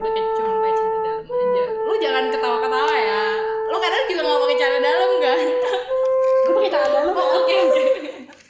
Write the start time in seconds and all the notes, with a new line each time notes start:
0.00 A4
1.29 B4
1.67 A4
4.19 B4
5.87 C5
6.70 D5
7.14 C5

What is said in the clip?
pakai cuma pakai celana dalam aja lu jangan ketawa-ketawa ya lu kadang juga gak pakai celana dalam kan Gue pakai celana dalam ya. oke oke